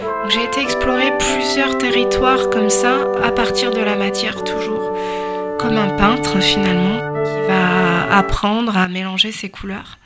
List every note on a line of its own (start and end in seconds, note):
0.00 0.62 A3
0.00 0.31 E4
0.00 0.65 A4
0.00 0.62 C5
0.33 0.64 F4
0.62 1.25 B3
0.62 0.95 E4
0.62 4.34 G4
0.62 1.24 D5
0.96 1.57 D4
1.25 1.87 C4
1.25 1.88 E5
1.57 1.87 C4
1.87 4.34 G3
1.87 4.34 B3
1.87 5.57 D5
4.34 5.57 F#3
4.34 7.76 D4
4.34 8.05 A4
5.57 7.14 D3
5.57 7.12 F#5
7.13 8.37 A3
7.13 8.37 E5
7.76 8.37 C#4
8.05 8.36 G4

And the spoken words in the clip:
J'ai été explorer plusieurs territoires comme ça, à partir de la matière toujours, comme un peintre finalement qui va apprendre à mélanger ses couleurs.